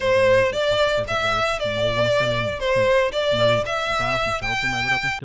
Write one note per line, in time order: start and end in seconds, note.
0.00 0.52 C5
0.52 1.04 D5
1.07 1.59 E5
1.59 2.59 D5
2.59 3.11 C5
3.12 3.64 D5
3.65 4.41 E5
4.41 5.19 G5